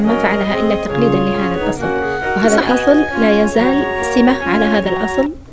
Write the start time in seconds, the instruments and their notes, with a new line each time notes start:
0.00 double bass F#3, saxophone C#4, clarinet A#4 D#5
0.46 double bass G#3, saxophone C4, clarinet G#4
0.89 double bass C#3, saxophone F4, clarinet C#5
1.35 double bass C#4
1.54 double bass B3, saxophone D#4
1.76 double bass A#3, saxophone C#4, clarinet F#4 F#5
2.00 clarinet G#4
2.19 double bass D#4, saxophone F#4, clarinet A#4
2.44 double bass C#4
2.65 double bass B3, clarinet D#5 G#5
3.08 double bass C#4, saxophone F4, clarinet C#5
3.53 double bass F#3, saxophone F#4, clarinet A#5
3.77 double bass G#3
3.97 double bass A#3
4.39 double bass C#4, saxophone F4, clarinet G#5
4.81 double bass F#3, saxophone F#4, clarinet A#5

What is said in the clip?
ما فعلها إلا تقليدا لهذا الأصل. وهذا صحيح. الأصل لا يزال سمة على هذا الأصل